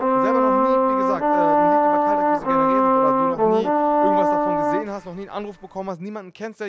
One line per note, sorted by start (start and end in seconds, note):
0.00 1.19 C4
1.19 2.41 D4
2.45 3.36 C4
3.36 3.63 A3
3.63 4.85 D4